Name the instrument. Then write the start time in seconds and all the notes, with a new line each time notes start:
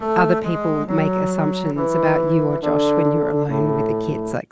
bassoon
0.00 A3
0.43 G#3
0.87 F#3
1.75 E3
2.61 D3
3.47 A2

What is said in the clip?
other people make assumptions about you or Josh when you're alone with the kids, like